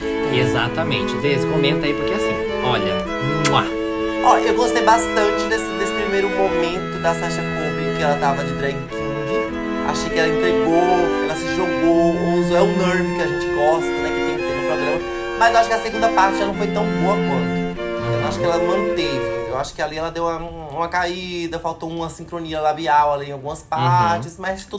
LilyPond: <<
  \new Staff \with { instrumentName = "violin" } { \time 4/4 \tempo 4 = 98 a'4 b'2 cis''4 | d''4 e''4 cis''4. d''8 | e''4 fis''4. e''4.~ | e''2~ e''8 cis''4 e''8~ |
e''4. g''2 a''8~ | a''2~ a''8 f''4 gis''8~ | gis''8 g''2~ g''8 f''4~ | f''4 d''4 c''4 cis''4 | }
  \new Staff \with { instrumentName = "violin" } { \time 4/4 e'4. fis'8 gis'4 a'4~ | a'4 b'4 a'2 | b'4 cis''4 b'4 gis'4~ | gis'2~ gis'8 e'4.~ |
e'8 a'4 g'4 c''4.~ | c''2~ c''8 ais'4 c''8~ | c''8 cis''4. c''8 ais'8 a'4~ | a'4 f'4 c''4 ais'4 | }
  \new Staff \with { instrumentName = "viola" } { \time 4/4 cis'4 b4 e'2 | fis'4 e'2.~ | e'2 dis'4 b4~ | b2~ b8 a4 b8~ |
b8 c'4 d'4 e'4 f'8~ | f'1~ | f'2 e'4 c'4~ | c'4 ais4 f'2 | }
  \new Staff \with { instrumentName = "cello" } { \time 4/4 a4 gis4 e4 a4 | gis8 fis8 gis4 a2 | gis4 a4 b4 e4~ | e2~ e8 a4 gis8~ |
gis8 a4 b4 c'4 f8~ | f4. f'4 cis'4 c'8~ | c'8 ais4. c'4 f4~ | f4 ais4 a4 ais4 | }
>>